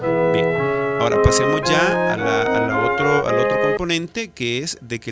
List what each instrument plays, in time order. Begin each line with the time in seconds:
0.00 tuba E3, trombone B3, horn G#4, trumpet E5
0.56 tuba C#3, trombone C#4
1.08 tuba G#3, trombone C4, trumpet D#5
1.61 tuba F3, trombone F4, horn C5, trumpet G#5
1.91 trombone D#4
2.16 tuba A#3, trombone C#4, horn A#4, trumpet F#5
2.44 tuba C4, trombone D#4
2.69 tuba C#4, trombone F4, horn G#4, trumpet F5
2.98 trombone F#4, horn A#4
3.23 tuba G#3, trombone G#4, horn C5, trumpet D#5